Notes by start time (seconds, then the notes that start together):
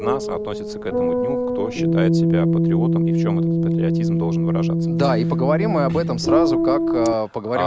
0.00 G#3
0.90 B3
1.75 E3
6.26 E4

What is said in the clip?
нас относится к этому дню, кто считает себя патриотом и в чем этот патриотизм должен выражаться. Да, и поговорим мы об этом сразу, как поговорим